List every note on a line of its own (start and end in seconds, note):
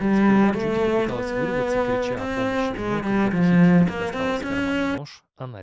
0.00 0.54 G3
0.54 1.09 A3
1.09 2.17 B3
2.17 2.73 C4
2.77 3.03 G#3
3.03 3.31 G3
3.32 3.87 F3
3.88 4.13 A#3
4.13 4.40 C4
4.43 4.98 C#4